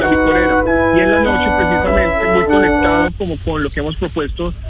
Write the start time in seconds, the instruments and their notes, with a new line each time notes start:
0.00 tuba D#4, trombone F#4, horn B4, trumpet F#5
0.65 tuba E4, trombone E4, trumpet G#5
1.24 tuba B3, trombone D4, trumpet F#5
1.86 tuba C#4, trombone E4, trumpet E5
2.17 horn A4
2.46 tuba D4, trombone D4, trumpet F#5
2.77 horn B4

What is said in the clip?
la licorera y en la noche precisamente muy conectado como con lo que hemos propuesto